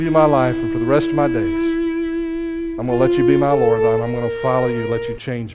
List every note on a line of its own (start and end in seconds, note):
0.00 2.88 E4
2.89 3.46 F4
3.48 4.03 A4
4.03 5.18 A#4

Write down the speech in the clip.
you my life, and for the rest of my days, I'm going to let you be my Lord, and I'm going to follow you, let you change